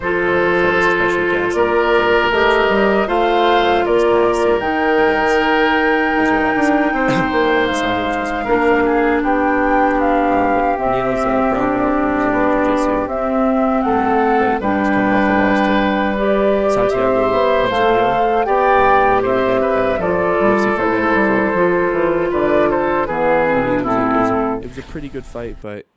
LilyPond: <<
  \new Staff \with { instrumentName = "flute" } { \time 4/4 \tempo 4 = 78 c''2 d''4 dis''4 | f''4 d''4 g''2~ | g''2 f''2 | g''4 f''4 e''4 d''4~ |
d''4 e''4 fis''4 g''4~ | g''4 d''4 e''4 f''4 | g''4 e''4 d''4 c''4~ | c''4 d''8 c''8 b'4 a'4 | }
  \new Staff \with { instrumentName = "oboe" } { \time 4/4 a'2 ais'2 | c''4 ais'2.~ | ais'4 c''2 ais'8 gis'8 | g'1~ |
g'2 a'4 b'4~ | b'2 c''2 | d''4 c''8 b'8 a'2~ | a'4 b'8 a'8 gis'4 e'4 | }
  \new Staff \with { instrumentName = "clarinet" } { \time 4/4 f'2. g'4 | f'2 dis'2~ | dis'2. d'4~ | d'2 c'4 d'4~ |
d'4 c'2 d'4~ | d'4 g'2 a'4 | g'2 f'4 e'4 | f'2 b8 c'16 d'16 c'4 | }
  \new Staff \with { instrumentName = "bassoon" } { \time 4/4 f2 ais4 a8 g8 | a4 ais4 dis2 | dis'8 d'8 c'8 ais8 gis4 ais4 | b2 c'2 |
b4 c'4 a4 g4~ | g2 c'8 b8 a4 | b4 c'4 f8 g8 a8 g8 | f8 e8 d4 e4 a,4 | }
>>